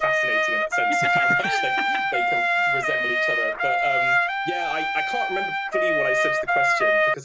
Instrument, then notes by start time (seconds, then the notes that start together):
trumpet
0.00 D#5
0.71 F5
1.43 G5
2.13 F5
2.82 D#5
3.59 F5
4.28 G5
5.71 D#5
6.47 F5
6.80 D#5